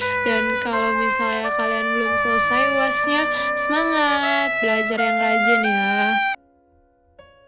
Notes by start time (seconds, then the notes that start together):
0.00 B4
0.72 C5
1.42 D5
4.22 E5
4.97 F5
5.64 G5